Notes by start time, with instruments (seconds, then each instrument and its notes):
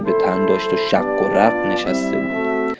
0.00 tuba A3, trombone E4, horn A4, trumpet C5
0.95 tuba B3, trombone D4, horn G4, trumpet D5
1.40 horn F4
1.83 trombone G3, tuba C4, horn E4, trumpet E5
2.31 trombone A3, horn F#4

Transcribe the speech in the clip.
به تن داشت و شق و رق نشسته بود.